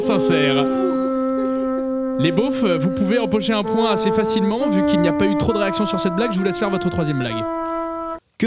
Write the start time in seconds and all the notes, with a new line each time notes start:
0.00 C4
3.62 A3
4.58 D4
5.46 E4
6.36 F4
7.28 E4